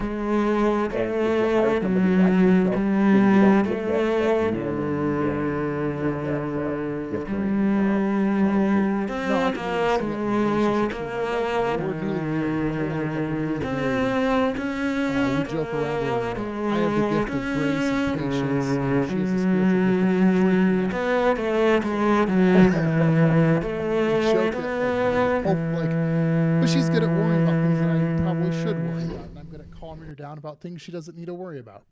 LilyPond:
\new Staff \with { instrumentName = "cello" } { \time 4/4 \tempo 4 = 66 gis4 a4 fis4 g4 | a4 d2. | g2 c'8 ais8 gis4 | ais4 dis2 c'4 |
cis'4 ais4 gis4 cis'4 | cis4 fis2 b8 a8 | gis8 fis8 e4 a4 b4 | e1 | }